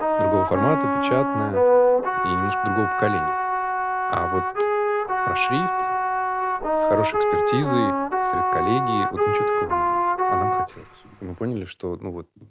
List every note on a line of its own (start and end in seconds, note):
0.00 0.51 D#4
0.52 1.52 C#4
1.52 2.02 B3
2.04 4.55 F#4
4.55 5.06 G#4
5.08 6.61 F#4
6.63 7.12 D#4
7.12 7.63 G#4
7.63 8.11 C#4
8.11 9.13 F#4
9.16 9.67 G#4
9.69 10.18 F4
10.18 10.69 F#4